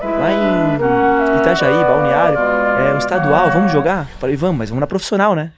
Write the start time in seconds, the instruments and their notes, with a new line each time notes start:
0.00 bassoon G#3, clarinet E4, oboe B4, flute E5
0.39 clarinet D4
0.76 bassoon A#3, clarinet C#4, oboe F#4, flute F#5
1.19 flute E5
1.58 bassoon B3, clarinet B3, flute D5
1.95 clarinet A#3
2.33 bassoon B2, clarinet G#3, oboe F4
3.09 bassoon F#3, clarinet A#3, oboe F#4, flute C#5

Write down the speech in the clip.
lá em Itajaí, Balneário, é um estadual, vamos jogar? Falei, vamos, mas vamos na profissional, né?